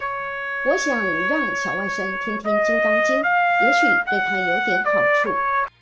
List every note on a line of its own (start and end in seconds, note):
0.00 2.43 C#5
2.44 3.23 D#5
3.23 4.04 F5
4.05 4.84 F#5
4.84 5.25 D5
5.25 5.66 C#5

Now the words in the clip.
我想让小外甥听听《金刚经》，也许对他有点好处。